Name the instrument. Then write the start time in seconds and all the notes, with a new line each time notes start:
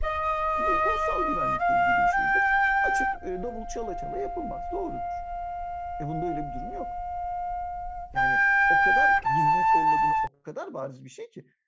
flute
0.01 D#5
1.59 F5
2.11 G5
3.14 F5
8.14 G5
9.23 A5